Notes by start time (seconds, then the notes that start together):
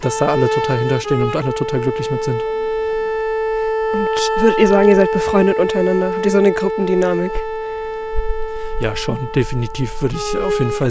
0.01 A4
1.03 G#4
1.40 A4
10.12 G#4